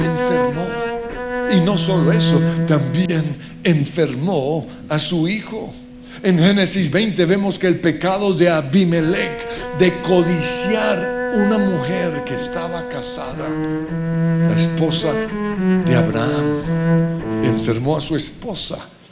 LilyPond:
\new Staff \with { instrumentName = "cello" } { \time 4/4 \tempo 4 = 108 b4 ais4 b4 e4~ | e2 b2~ | b1~ | b1~ |
b16 ais4 b2~ b8.~ | b1 | dis4 e2 a8 gis8 | fis8 e8 d4 e4 a,4 | }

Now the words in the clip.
enfermó. Y no solo eso, también enfermó a su hijo. En Génesis 20 vemos que el pecado de Abimelech de codiciar una mujer que estaba casada, la esposa de Abraham, enfermó a su esposa